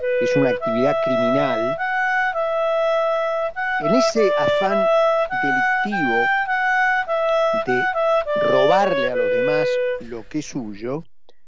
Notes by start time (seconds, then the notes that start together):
0.00 B4
0.60 E5
1.77 F#5
2.33 E5
3.55 F#5
3.82 E5
4.14 D5
4.68 E5
5.29 F#5
5.90 G5
6.47 F#5
7.06 E5
7.65 F#5
7.94 E5
8.25 D5
8.80 C#5
9.12 B4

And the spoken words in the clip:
es una actividad criminal, en ese afán delictivo de robarle a los demás lo que es suyo,